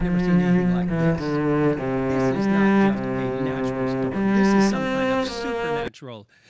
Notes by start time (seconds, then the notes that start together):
0.00 F3
0.89 E3
1.19 D3
1.78 C3
2.34 G3
2.94 C3
4.14 G3
4.71 C4
5.27 A#3